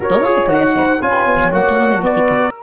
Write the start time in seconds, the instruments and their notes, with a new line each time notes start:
0.00 tuba F#4, trombone A#4, horn C#5, trumpet C#5
0.25 tuba F4, trombone G#4
0.48 tuba D#4, trombone F#4, trumpet F#5
0.75 horn C5
1.01 tuba C#4, trombone F4, horn C#5, trumpet G#5
1.25 tuba B3
1.51 tuba A#3, trombone F#4, trumpet F#5
2.01 tuba B3, horn B4, trumpet D5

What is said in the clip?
todo se puede hacer, pero no todo me edifica.